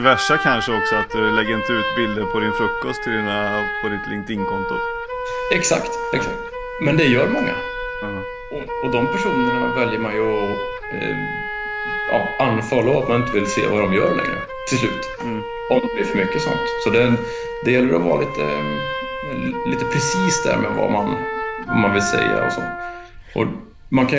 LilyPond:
\new Staff \with { instrumentName = "oboe" } { \time 4/4 \tempo 4 = 83 g'4 a'8 ais'8 c''4 ais'4 | gis'2 ais'4 b'4 | ais'4 b'2. | ais'2 b'4 gis'4~ |
gis'2 cis''8 c''8 cis''4 | c''4 ais'2.~ | ais'4 c''2 ais'4~ | ais'4 a'4 f'2 | }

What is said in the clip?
versa kanske också, att du lägger inte ut bilder på din frukost till dina, på ditt LinkedIn-konto. Exakt, exakt. Men det gör många. Uh-huh. Och, och de personerna väljer man ju att eh, ja, unfollow, att man inte vill se vad de gör längre till slut. Mm. Om det blir för mycket sånt. Så det, det gäller att vara lite, lite precis där med vad man, vad man vill säga och så. Och man kan